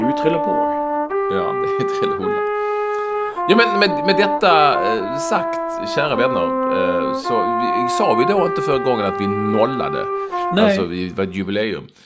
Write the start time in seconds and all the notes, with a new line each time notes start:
0.00 D4
1.09 G4
2.21 G#4
3.35 F4
3.85 D4
4.46 G4
4.72 F4
4.98 E4
6.13 C4
7.23 F4
8.36 G4
10.30 F4